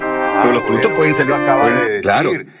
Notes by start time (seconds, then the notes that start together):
0.00 C4 D#4 G4 C5
0.31 D4
0.62 D#4 G4 C5
1.26 D4 F4 D5
1.56 B4